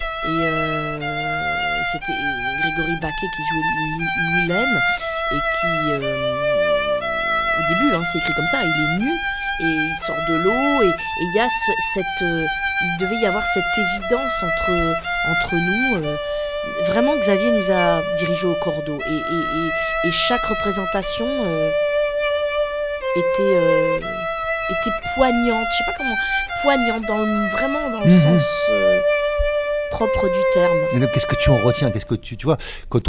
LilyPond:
\new Staff \with { instrumentName = "violin" } { \time 4/4 \tempo 4 = 60 e''4 f''4 g''4 a''4 | g''8 f''8 e''4 d''4 e''4 | f''4 g''4 e''4 a''4 | g''4 f''4 e''4 f''8 g''8 |
d''2. e''4~ | e''4 d''2 c''4 | e''4 f''4 g''8 f''8 e''4 | d''2 c''4 d''4 | }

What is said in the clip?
Et euh, c'était Grégory Baquet qui jouait Louis Laine et qui, au début, hein, c'est écrit comme ça, il est nu et il sort de l'eau et il y a cette il devait y avoir cette évidence entre, entre nous. Euh, vraiment, Xavier nous a dirigés au cordeau. Et, et, chaque représentation euh, était, euh, était poignante. Je sais pas comment. Poignante, dans le, vraiment dans le mhm. sens propre du terme. Qu'est-ce que tu en retiens? Qu'est-ce que tu, tu vois quand